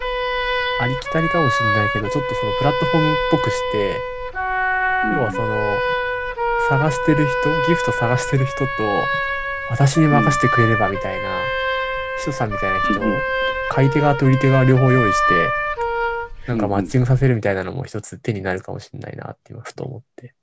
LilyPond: \new Staff \with { instrumentName = "oboe" } { \time 4/4 \tempo 4 = 118 b'2 cis''2 | b'1~ | b'8 fis'2 b'4.~ | b'8 ais'4 b'2~ b'8~ |
b'8 cis''2. d''8~ | d''4. c''2~ c''8~ | c''8 d''4 c''4. ais'4 | c''4 d''2 ais'4 | }